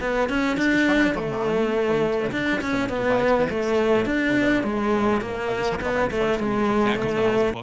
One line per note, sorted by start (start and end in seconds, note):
0.00 0.29 B3
0.29 0.57 C#4
0.57 1.14 D4
1.14 2.31 A3
2.31 2.60 D4
2.61 2.89 C#4
2.89 3.47 B3
3.50 4.05 A3
4.05 4.63 D4
4.63 5.21 G#3
5.21 5.79 A#3
5.81 6.10 B3
6.10 6.39 A3
6.39 6.95 G#3
6.95 7.53 A3